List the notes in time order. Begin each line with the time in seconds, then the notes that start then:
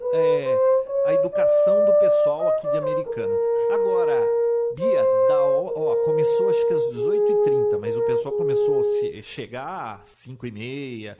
0.00 B4
0.42 C5
0.86 C#5
1.32 D5
2.38 D#5
2.63 D5
2.82 C5
3.06 A#4
4.78 C5
5.67 A#4
6.94 G#4
7.83 A#4
8.27 G#4